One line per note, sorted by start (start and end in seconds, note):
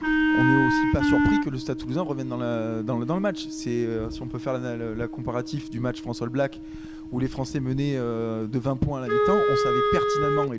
0.01 0.97 D#4
0.97 1.44 D4
1.44 9.06 D#4
9.06 10.48 G#4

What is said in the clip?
on n'est aussi pas surpris que le Stade Toulousain revienne dans, le, match. Si on peut faire la, la- la comparatif du match All Black où les Français menaient euh, de 20 points à la mi-temps, on savait pertinemment et